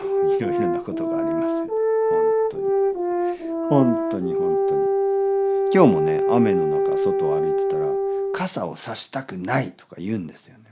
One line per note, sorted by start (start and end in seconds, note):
0.00 0.40 G4
0.40 0.82 F4
0.88 1.68 E4
1.68 2.52 A4
2.53 2.94 G4
2.94 3.36 F4
3.39 4.20 E4
4.20 8.42 G4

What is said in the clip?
の いろいろなことがありますよね。本当に。本当に本当に。今日もね雨の中外を歩いてたら傘を差したくないとか言うんですよね。